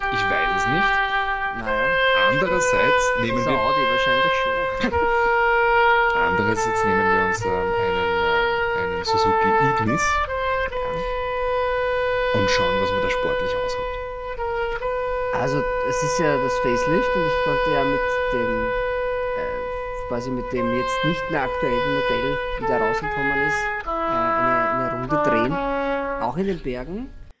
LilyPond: \new Staff \with { instrumentName = "oboe" } { \time 4/4 \tempo 4 = 73 g'2 c''4 b'4 | c''2 ais'2 | a'4 ais'2 a'4 | d''8 c''8 b'2.~ |
b'4. ais'8 b'2~ | b'1~ | b'4 c''4 b'4. a'8 | gis'4 e'4. d'8 cis'4 | }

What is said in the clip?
Ich weiß es nicht. Naja. Andererseits nehmen wir. Audi wahrscheinlich schon. Andererseits nehmen wir uns ähm, einen, äh, einen Suzuki Ignis. Ja. Und schauen, was man da sportlich ausholt. Also es ist ja das Facelift und ich konnte ja mit dem äh, quasi mit dem jetzt nicht mehr aktuellen Modell, wie der rausgekommen ist, äh, eine, eine Runde drehen. Auch in den Bergen.